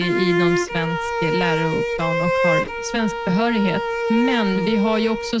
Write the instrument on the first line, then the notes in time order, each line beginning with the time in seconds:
violin
0.00 F4
0.67 A#4
1.98 C5
2.67 A#4